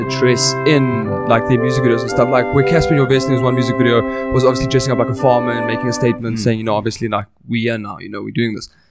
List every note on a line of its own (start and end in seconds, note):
0.00 1.05 C3
0.00 1.06 E4
0.00 6.21 G4
0.00 1.04 C5
1.04 1.55 B3
1.04 1.56 D4
1.04 2.07 D5
1.55 2.07 A3
1.55 2.07 C4
2.07 2.59 B3
2.07 2.57 D4
2.07 3.11 F5
2.57 3.11 G3
2.57 3.08 B3
3.11 5.17 C4
3.11 5.15 C4
3.11 5.18 E5
5.15 6.22 B3
5.15 6.19 D4
5.15 6.21 D5